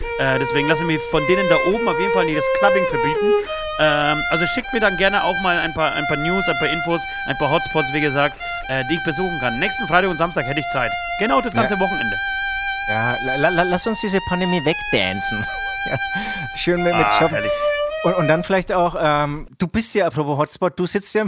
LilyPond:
\new Staff \with { instrumentName = "violin" } { \time 4/4 \tempo 4 = 104 ais'2 c''4 ais'4 | c''4 ais'8 gis'8 dis''4 f''4 | g''2 f''2 | g''2~ g''8 f''8 g''4~ |
g''2 f''2 | g''1 | ais''4. gis''8 g''2~ | g''4 f''4 d''4 dis''4 | }